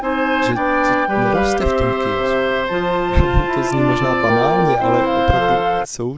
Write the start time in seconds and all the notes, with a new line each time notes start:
0.00 C4 D#4 C5 G#5
0.53 B3 D4 D5 G5
1.07 G3 G4 B4
1.33 F5
1.59 C4 C5 E5
2.17 C3
2.67 F3 F4 A5
3.19 F4
3.46 E4
3.71 D4 D5
3.99 C4
4.25 A#3 G5
4.79 C4 E4 C5
5.05 F5
5.31 F3 A4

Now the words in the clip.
že to neroste v tom kiosku. to zní možná banálně, ale opravdu jsou